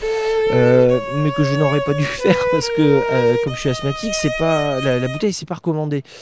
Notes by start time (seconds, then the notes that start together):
0.01 A4
0.89 C#5
2.19 B4
2.61 A#4
3.47 D#5